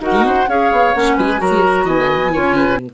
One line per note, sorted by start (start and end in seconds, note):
0.00 0.47 D#4
0.00 0.47 F#4
0.00 0.25 A#4
0.00 0.49 F#5
0.25 0.49 C5
0.47 0.71 C#4
0.47 0.94 G#4
0.47 1.16 C#5
0.47 0.94 F5
0.71 0.94 B3
0.94 1.17 A#3
0.94 1.37 C#4
0.94 1.17 F#5
1.16 1.40 G#3
1.16 1.40 B4
1.16 1.41 G#5
1.37 1.86 F#3
1.37 2.30 F#4
1.37 1.84 A#4
1.37 1.87 A#5
1.84 2.33 B3
1.84 2.31 D#5
1.84 2.79 G#5
2.32 2.79 C#4
2.32 2.78 F4
2.32 2.55 C#5
2.55 2.79 B4